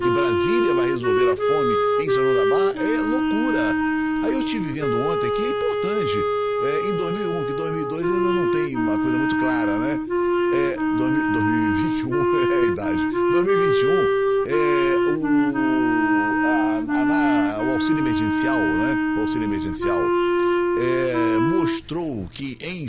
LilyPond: \new Staff \with { instrumentName = "clarinet" } { \time 4/4 \tempo 4 = 88 f'4. fis'8 gis'4 g'4 | dis'2. gis'4~ | gis'2.~ gis'8. f'16~ | f'8. dis'2 f'4 dis'16~ |
dis'4.~ dis'16 f'4 dis'8 f'8 g'16~ | g'4~ g'16 f'4 d'8 dis'4~ dis'16~ | dis'8. d'4 dis'2~ dis'16~ | dis'4 f'2 e'4 | }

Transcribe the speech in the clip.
que Brasília vai resolver a fome em São João da Barra é loucura. Aí eu estive vendo ontem que é importante, é, em 2001, que 2002 ainda não tem uma coisa muito clara, né? É, 2021 é a idade. 2021 é, o, a, a, o auxílio emergencial, né? O auxílio emergencial é, mostrou que em